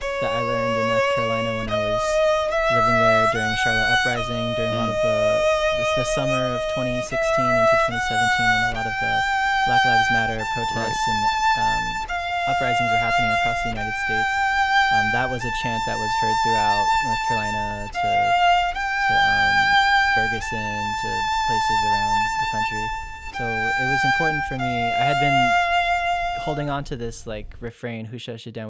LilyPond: \new Staff \with { instrumentName = "violin" } { \time 4/4 \tempo 4 = 72 cis''2 dis''4 e''4 | fis''4 dis''2.~ | dis''8 e''4 fis''4 g''4.~ | g''8 a''2 f''4.~ |
f''8 g''2 a''4.~ | a''4. f''4 g''4.~ | g''8 a''2.~ a''8 | g''4. f''2~ f''8 | }